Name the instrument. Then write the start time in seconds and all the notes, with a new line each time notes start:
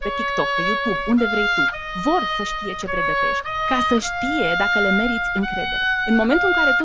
oboe
0.01 C#5
1.17 F5
1.71 D#5
2.86 C#5
3.44 D#5
4.02 F5
5.42 F#5
6.29 F5